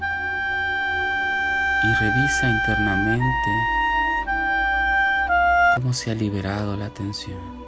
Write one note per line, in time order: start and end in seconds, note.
0.00 3.16 G5
3.19 4.24 A#5
4.25 5.28 G5
5.28 5.77 F5